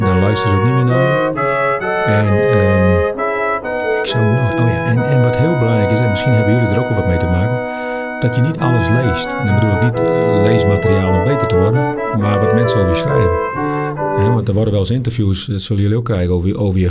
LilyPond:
<<
  \new Staff \with { instrumentName = "trumpet" } { \time 4/4 \tempo 4 = 133 cis''2 dis''4 e''4 | fis''4 dis''2 e''4 | fis''4 gis''2 fis''4~ | fis''1~ |
fis''2. gis''4 | fis''2 e''2~ | e''2 fis''8 e''8 d''4~ | d''4 c''2 b'4 | }
  \new Staff \with { instrumentName = "horn" } { \time 4/4 ais'2 c''4 cis''4 | dis''4 c''2 gis'4 | b'1~ | b'1~ |
b'1~ | b'4. a'8 gis'2 | a'2. b'4~ | b'2 a'4 g'4 | }
  \new Staff \with { instrumentName = "trombone" } { \time 4/4 fis'2. gis'4 | a'4 gis'2 e'4 | dis'4 e'2 dis'4~ | dis'1~ |
dis'2. e'4~ | e'8 cis'8 dis'4 b2 | cis'8 d'8 e'8 cis'8 d'8 e'8 fis'4 | e'2 fis'4 d'4 | }
  \new Staff \with { instrumentName = "tuba" } { \time 4/4 fis2 f8 dis8 cis4 | fis4 gis2 cis'4 | b8 a8 gis8 fis8 e4 b4~ | b1~ |
b2. e4 | b4 b,4 e2 | a8 b8 cis'8 a8 d'8 cis'8 b8 a8 | g8 e8 a4 d4 g4 | }
>>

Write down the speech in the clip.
Dan luisteren ze ook niet meer naar je. En um, ik zou nog, oh ja, en, en wat heel belangrijk is, en misschien hebben jullie er ook al wat mee te maken, dat je niet alles leest. En dan bedoel ik niet uh, leesmateriaal om beter te worden, maar wat mensen over je schrijven. He, want er worden wel eens interviews, dat zullen jullie ook krijgen, over, over je